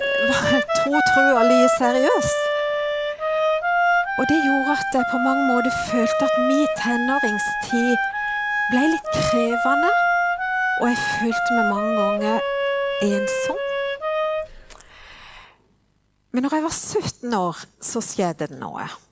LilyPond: \new Staff \with { instrumentName = "clarinet" } { \time 4/4 \tempo 4 = 133 cis''4 d''8 e''8 fis''4 e''4 | d''2. dis''4 | f''4 g''2 f''4~ | f''4 dis''2 gis''4~ |
gis''4 g''4 gis''2 | dis''4 f''2 fis''4 | gis''4 f''4 dis''4 cis''4~ | cis''4 c''4 cis''4 dis''4 | }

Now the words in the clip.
var, to trua like seriøst. Og det gjorde at jeg på mange måter følte at min tenåringstid ble litt krevende. Og jeg følte meg mange ganger ensom. Men når jeg var 17 år, så skjedde det noe